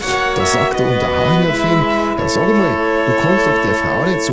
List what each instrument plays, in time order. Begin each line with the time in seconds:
0.00 cello A#3, saxophone F#4, oboe C#5, violin F#5
0.38 violin E5
0.71 cello B3, oboe B4, violin D#5
1.45 cello G#3, saxophone E4, violin E5
2.17 cello A3, oboe A4, violin C#5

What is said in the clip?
Da sagt der Unterhachinger Fan, ja sag mal, du kannst doch der Frau nicht so